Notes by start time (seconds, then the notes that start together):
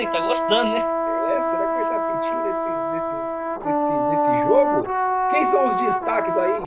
0.00 E4
3.64 D4
4.84 F#4
6.01 E4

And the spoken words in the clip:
hein? Tá gostando, né? É, será que vai ter apitinho nesse, nesse, nesse, nesse jogo? Quem são os destaques aí?